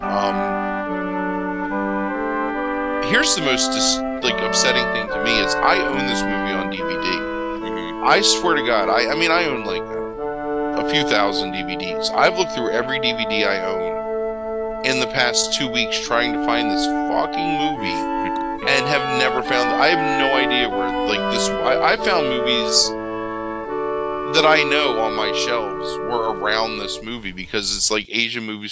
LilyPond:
<<
  \new Staff \with { instrumentName = "flute" } { \time 4/4 \tempo 4 = 71 g'4 a'4 b'8 c''8 d''4 | e''4 d''4 c''4 b'4~ | b'4 cis''2. | fis''2 e''2~ |
e''2. fis''4~ | fis''8 g''8 a''4 fis''4 g''4 | fis''4 e''4 d''4 cis''4 | d''1 | }
  \new Staff \with { instrumentName = "oboe" } { \time 4/4 d'2 g'2~ | g'4 a'4 fis'4 g'4 | b'4 a'2.~ | a'1~ |
a'1~ | a'2 cis''4 d''8 a'8~ | a'8 b'4. a'2~ | a'1 | }
  \new Staff \with { instrumentName = "clarinet" } { \time 4/4 b4 d'2. | c'4 a4 d'2 | e'1 | d'2 cis'2~ |
cis'2. d'4~ | d'4 e'4 a'4 d'8 e'8 | fis'8 d'8 g'4 fis'4 e'4 | fis'1 | }
  \new Staff \with { instrumentName = "bassoon" } { \time 4/4 g4 fis4 g8 a8 b4 | c'4 fis4 d4 g4 | gis4 a2 a,4 | d2 a2~ |
a2. d'4~ | d'4 cis'4 b8 a8 b8 cis'8 | d'8 b8 g8 e8 a4 a,4 | d1 | }
>>